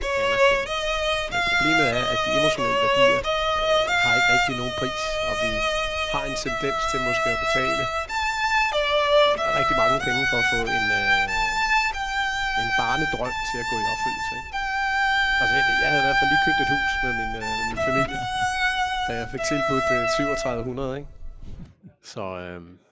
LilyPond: \new Staff \with { instrumentName = "violin" } { \time 4/4 \tempo 4 = 93 cis''4 dis''4 f''4 dis''4 | cis''4 dis''4 f''4 dis''4~ | dis''2 e''2~ | e''8 a''4 d''4 e''4 fis''8~ |
fis''8 g''4 a''4 g''4.~ | g''8 a''2 g''4.~ | g''2. a''8 e''8 | fis''2 e''2 | }